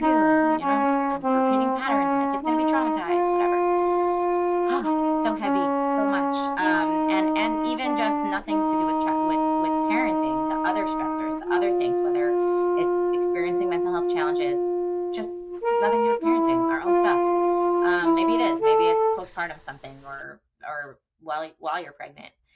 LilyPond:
\new Staff \with { instrumentName = "saxophone" } { \time 4/4 \tempo 4 = 100 dis'4 cis'4 c'4 cis'4 | dis'4 f'2. | dis'4 cis'2 dis'4~ | dis'4 d'4 dis'2~ |
dis'2. f'4~ | f'1~ | f'2 ais'4 e'4 | f'2 e'4 a'4 | }